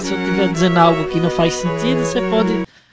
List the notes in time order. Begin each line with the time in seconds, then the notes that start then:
0.00 F#3 C#4 A#4 F#5
0.53 A#3 F#4 C#5 E5
1.08 B3 B4 D#5
1.63 E3 G#4 C#5
2.13 F#3 F#4 A#4
2.43 E4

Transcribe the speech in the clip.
Se eu estiver dizendo algo que não faz sentido, você pode